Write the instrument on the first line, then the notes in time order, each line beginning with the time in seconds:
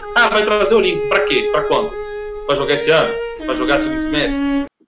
viola
0.00 G#4
2.56 A#4
3.39 D#4
4.24 C#4